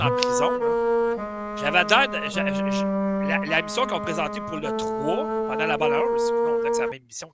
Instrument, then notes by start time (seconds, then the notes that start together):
bassoon
0.02 B3
0.59 A#3
1.16 G#3
2.32 G3
3.46 G#3
4.62 A3
5.79 A#3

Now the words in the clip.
en prison. là. J'avais l'air La, la mission qu'on présentait pour le 3 pendant la balade, c'est on dirait que c'est la même mission.